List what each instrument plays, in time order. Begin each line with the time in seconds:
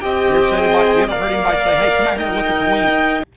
0.00 cello C4, viola G4, violin D#5 G5
0.54 viola G#4
1.07 cello A#3, viola A#4, violin D5 F5
2.16 cello D#4, violin D#5 G5